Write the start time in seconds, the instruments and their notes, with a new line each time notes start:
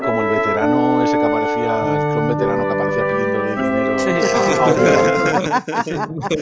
0.00 tuba C#4, trombone E4, horn A4, trumpet E5
0.57 trombone D4, tuba D4, trumpet F#5
1.81 tuba D3
2.36 tuba G3, horn B4, trumpet D5
3.00 trombone G4
3.55 tuba C4, horn C5, trumpet E5
4.15 tuba A#3
4.74 tuba A3, trombone C4, trumpet F5